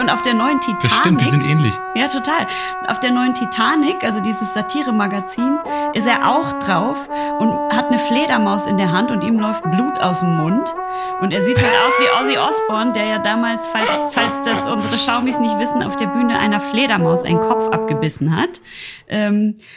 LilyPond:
\new Staff \with { instrumentName = "trombone" } { \time 4/4 \tempo 4 = 106 f'2 fis'2~ | fis'1~ | fis'4. e'8 d'8 cis'4.~ | cis'8 d'2.~ d'8~ |
d'8 e'8 fis'4. e'8 fis'4 | b'4. gis'8 a'8 e'4.~ | e'8 d'8 cis'2 d'4 | cis'2 b8 a4. | }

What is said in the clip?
Und auf der neuen Titanic. Das stimmt, die sind ähnlich. Ja, total. Auf der neuen Titanic, also dieses Satire-Magazin, ist er auch drauf und hat eine Fledermaus in der Hand und ihm läuft Blut aus dem Mund. Und er sieht halt aus wie Ozzy Osbourne, der ja damals, falls, falls das unsere Schaumis nicht wissen, auf der Bühne einer Fledermaus einen Kopf abgebissen hat. Ähm,